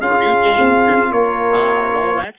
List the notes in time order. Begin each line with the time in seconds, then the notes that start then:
0.00 C#4 F4 G#4 F5
0.58 C4
1.10 A#3 A#4 C#5